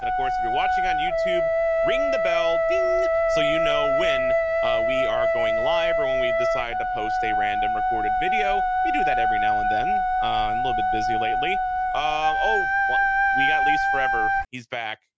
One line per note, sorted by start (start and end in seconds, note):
0.00 1.09 F#5
1.09 6.65 E5
6.68 12.20 F#5
12.20 14.42 G5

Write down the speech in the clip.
And of course, if you're watching on YouTube, ring the bell, ding, so you know when uh, we are going live or when we decide to post a random recorded video. We do that every now and then. Uh, I'm a little bit busy lately. Um, oh, we got Leafs Forever. He's back.